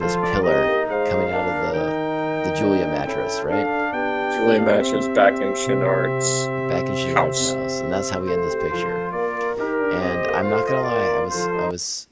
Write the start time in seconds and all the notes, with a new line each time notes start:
0.00 F3 F4 A4 C5
0.22 D5
0.42 C4 D#4 G4 D#5
0.68 A#3
0.88 G#3 C5 F5
1.30 A#3 D4 A#4
1.72 D#3 D#4 G5
2.60 D4
3.04 C#4 E4 A4
3.47 D4 F5
3.92 B3 G4 G5
4.58 F5
4.78 C4 E5
5.66 C3
7.39 C4
8.25 A3 F4 C5
8.48 G4
8.69 F3 F4 A4
9.11 A#3 A#4 D5
9.58 D#4 G4 A#4
9.78 D4
9.98 C4 C5 D#5
10.25 A#3
10.42 A3 F4 F5
10.66 D#5
10.83 A#3 A#4 D5
11.30 F3 A4 C5
11.54 D#4